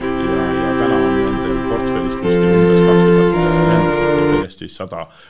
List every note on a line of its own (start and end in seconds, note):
0.00 2.21 C3
0.00 3.32 C4
0.00 2.21 E4
0.00 2.22 G4
2.21 3.33 F3
2.21 4.44 F4
2.21 3.33 A4
3.33 3.88 E3
3.33 4.44 D4
3.33 4.44 A#4
3.88 4.44 D3